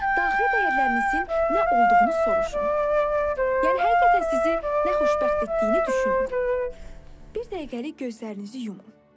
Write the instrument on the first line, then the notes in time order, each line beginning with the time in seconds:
flute
0.00 G5
1.27 E5
1.66 F5
2.06 E5
2.52 D5
3.36 C5
3.78 F5
4.19 E5
4.62 D5
5.47 E5
5.86 C5
6.30 B4